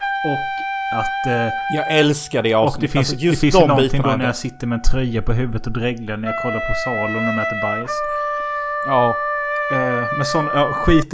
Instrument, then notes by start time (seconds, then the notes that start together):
trumpet
0.00 G5
2.08 F#5
6.25 E5
7.87 D5